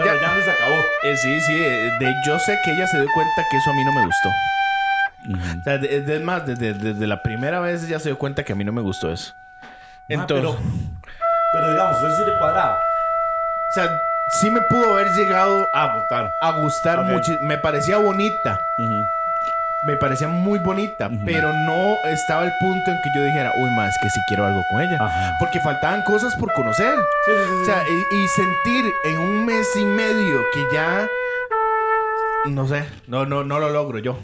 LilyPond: \new Staff \with { instrumentName = "trumpet" } { \time 4/4 \tempo 4 = 59 d''4 e''4 fis''4 a''4 | g''4 fis''2.~ | fis''2. e''4~ | e''1~ |
e''1~ | e''4 fis''2.~ | fis''2 e''8 d''8 cis''4~ | cis''4 b'2 a'4 | }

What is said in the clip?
Ella... Ella- y se acabó. eh, sí, sí, eh, de, yo sé que ella se dio cuenta que eso a mí no me gustó. O sea, de- de- es más, desde, desde la primera vez ya se dio cuenta que a mí no me gustó eso. Entonces, Ah, pero, pero digamos, usted sí le cuadraba. o sea, sí me pudo haber llegado a, gustar. a gustar mucho. Me parecía bonita. Me parecía muy bonita, pero no estaba el punto en que yo dijera, uy, más que si quiero algo con ella. Ajá. Porque faltaban cosas por conocer. Sí, sí, sí. O sea, y, y sentir en un mes y medio que ya. No sé, no, no, no lo logro yo.